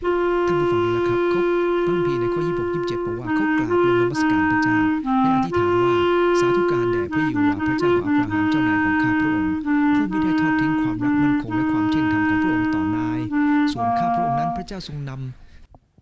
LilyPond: \new Staff \with { instrumentName = "clarinet" } { \time 4/4 \tempo 4 = 131 f'1~ | f'2. dis'4 | f'4 dis'2 c'4 | f'2.~ f'8 dis'8 |
d'8 dis'8 f'8 d'8 dis'2~ | dis'4 d'4 dis'2 | d'4 dis'2.~ | dis'4 d'4 ais2 | }